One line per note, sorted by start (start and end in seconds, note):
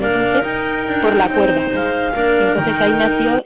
0.00 0.43 A#3
0.00 0.41 D4
0.00 1.28 A#4
0.00 0.43 F5
0.41 2.11 D#4
0.41 0.86 D#4
0.41 1.71 G5
0.86 1.28 D4
1.28 1.70 C4
1.28 2.13 C5
1.72 2.15 G#3
1.72 2.57 F5
2.13 2.58 A#3
2.13 2.56 D4
2.13 3.39 A#4
2.56 3.39 D#3
2.56 3.39 D#4
2.56 3.39 G5